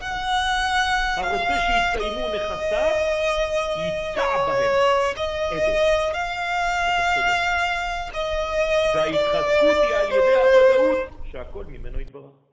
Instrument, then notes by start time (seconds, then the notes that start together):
violin
0.00 F#5
1.23 F5
1.99 D#5
4.16 C#5
5.16 D#5
6.13 F5
8.13 D#5
9.12 D5
10.10 C5